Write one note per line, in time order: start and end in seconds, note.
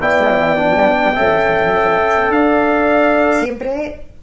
0.00 1.16 B3
0.00 0.56 E4
0.00 1.13 D5
0.00 2.31 G5
0.56 1.14 D4
1.13 2.29 C#4
1.13 3.45 A4
1.13 2.29 E5
2.29 3.44 D4
2.29 3.46 D5
2.29 3.46 F5